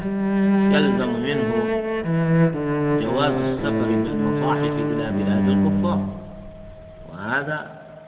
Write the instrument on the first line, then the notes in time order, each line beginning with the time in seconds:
cello
0.00 G3
1.03 A3
2.04 E3
2.53 D3
3.06 C3
3.59 A2
4.06 D3
5.08 G2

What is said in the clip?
يلزم منه جواز السفر بالمصاحف إلى بلاد الكفار. وهذا